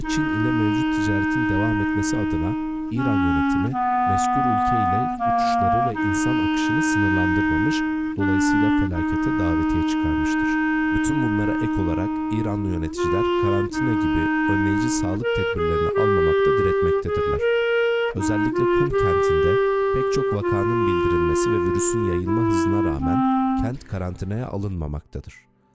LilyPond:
\new Staff \with { instrumentName = "clarinet" } { \time 4/4 \tempo 4 = 81 dis'1 | cis'4 b2 ais4 | dis'2. d'4 | dis'1~ |
dis'4. f'4 dis'4.~ | dis'8 ais'8 gis'8 g'4. gis'8 ais'8~ | ais'8 dis'8 f'8 g'2 f'8~ | f'2 e'4 c'4 | }